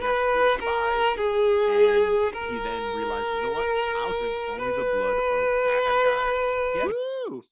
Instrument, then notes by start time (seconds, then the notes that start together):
violin
0.00 B4
0.60 A#4
1.16 G#4
2.33 A#4
4.58 B4